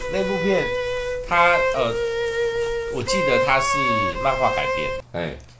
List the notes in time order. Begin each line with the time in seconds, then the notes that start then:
0.00 B4
1.32 C5
1.75 A#4
3.06 C5
3.47 C#5
4.14 C5